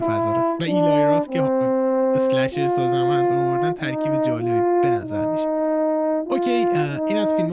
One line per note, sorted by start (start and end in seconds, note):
0.00 0.62 E4
0.66 1.27 D4
1.27 2.51 C4
2.51 3.76 F4
3.76 4.38 D#4
4.38 5.00 F4
5.00 6.25 D#4
6.25 6.88 F4
6.88 7.50 D#4